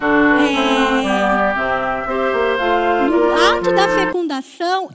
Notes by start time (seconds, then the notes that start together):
0.00 D3 D4 F#4 A4
0.29 B4
0.51 A3 C4 E4 C5
0.75 F#4
1.02 G3 B3 G4 D5
1.54 C3 C4 E5
2.05 C4 G4 C5
2.33 A#3
2.57 A3 F4 F5
3.09 A#3 A#4 D5
3.60 F3 A4 C5
3.85 D#4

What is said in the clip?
É, no ato da fecundação,